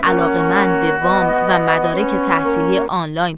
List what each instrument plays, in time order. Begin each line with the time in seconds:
0.00 bassoon A#3, clarinet C#4, oboe F#4, flute C#5
0.99 bassoon B3, clarinet B3, flute D#5
1.93 clarinet C#4, flute C#5
2.42 bassoon A#3